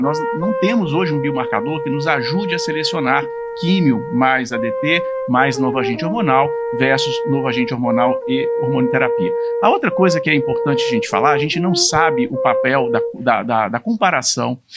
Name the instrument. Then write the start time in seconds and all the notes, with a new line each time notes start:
horn
0.02 A#4
0.40 C5
0.82 A#4
4.50 C5
5.36 A#4
5.54 G#4
5.73 G4
5.94 D#4
6.15 A#4
7.82 C5
8.21 A#4
9.87 C5
10.25 A#4
11.09 A4
11.52 F4
11.89 A#4
12.32 C5
12.75 A#4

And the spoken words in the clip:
Nós não temos hoje um biomarcador que nos ajude a selecionar químio mais ADT mais novo agente hormonal versus novo agente hormonal e hormonoterapia. A outra coisa que é importante a gente falar, a gente não sabe o papel da, da, da, da comparação